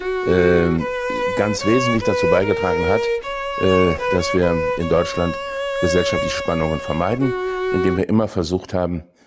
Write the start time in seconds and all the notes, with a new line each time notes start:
0.00 F#4
0.78 B4
1.58 C#5
2.00 B4
2.40 A#4
3.22 C#5
3.98 B4
4.18 C#5
4.41 B4
4.80 C#5
7.19 F#4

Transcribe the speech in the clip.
äh, ganz wesentlich dazu beigetragen hat, äh, dass wir in Deutschland gesellschaftliche Spannungen vermeiden, indem wir immer versucht haben,